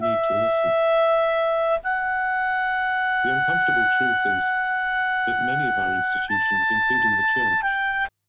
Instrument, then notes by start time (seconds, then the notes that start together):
clarinet
0.00 E5
1.83 F#5
6.28 A5
7.62 G5